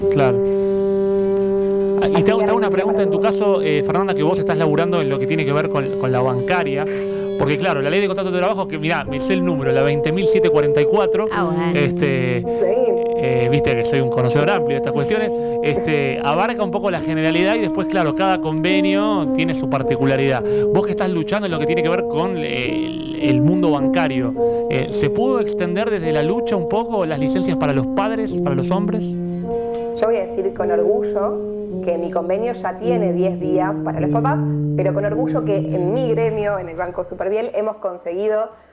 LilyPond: \new Staff \with { instrumentName = "tuba" } { \time 4/4 \tempo 4 = 53 g1~ | g1 | c'8 ais8 a4 f4 ais4~ | ais2. dis'4~ |
dis'8 d'8 c'8 ais8 gis4 ais4 | dis'8 d'8 c'8 ais8 gis4 ais4 | c'4 f4 ais4 gis4 | fis4 f8 dis8 d4 dis4 | }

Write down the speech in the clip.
Claro. Ah, y Así te hago, que te hago una pregunta en tu caso, eh, Fernanda, que vos estás laburando en lo que tiene que ver con, con la bancaria. Porque claro, la ley de contrato de trabajo, que mirá, me sé el número, la 20.744, Ah, bueno. este, Sí. eh, viste que soy un conocedor amplio de estas cuestiones, este, abarca un poco la generalidad y después, claro, cada convenio tiene su particularidad. Vos que estás luchando en lo que tiene que ver con eh, el, el mundo bancario, eh, ¿se pudo extender desde la lucha un poco las licencias para los padres, para los hombres? Yo voy a decir con orgullo que mi convenio ya tiene 10 días para los papás, pero con orgullo que en mi gremio, en el Banco Superbiel, hemos conseguido